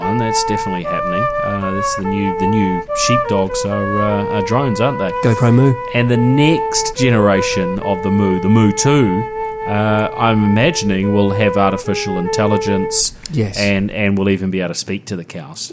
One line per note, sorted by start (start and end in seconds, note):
0.00 0.82 A4
0.82 1.60 D5
1.60 2.01 C#5
2.03 2.85 A4
2.87 3.24 D5
3.24 3.45 A#4
3.47 3.68 B4
3.69 4.09 C#5
4.09 4.48 A#4
4.48 6.11 B4
6.12 6.93 A4
6.96 7.77 B4
7.80 11.01 A4
11.01 11.82 B4
11.84 12.24 G#4
12.24 13.05 A4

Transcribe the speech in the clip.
one. That's definitely happening. Uh, that's the new the new sheepdogs are, uh, are drones, aren't they? GoPro Moo. And the next generation of the Moo, the Moo Two, uh, I'm imagining will have artificial intelligence. Yes. and and will even be able to speak to the cows.